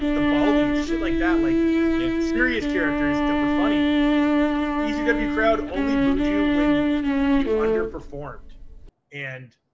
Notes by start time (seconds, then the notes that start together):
0.00 D4
0.87 E4
2.60 D4
5.74 C#4
6.17 D4
7.03 C#4
7.45 A3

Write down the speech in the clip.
the Baldies, shit like that, like yeah, serious characters that were funny. The ECW crowd only booed you when you underperformed and